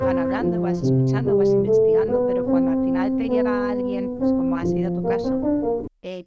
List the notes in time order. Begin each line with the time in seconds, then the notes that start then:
0.00 C4
0.41 F3
0.82 C3
1.25 G3
1.66 A3
2.08 B3
2.45 C4
3.28 B3
4.20 C4
4.63 F3
5.03 A#3
5.24 C4
5.42 D4
5.62 A#3